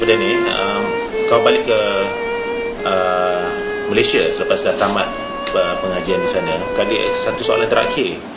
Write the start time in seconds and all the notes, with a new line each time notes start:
0.00 F4
0.54 A#4
1.11 A4
1.64 A#4
2.77 G#4
4.97 C#5
6.07 B4
6.34 A#4
6.58 B4
7.43 A4
7.73 B4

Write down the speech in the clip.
kepada ni. Um, kau balik ke uh, Malaysia selepas dah tamat uh, pengajian di sana. Kali satu soalan terakhir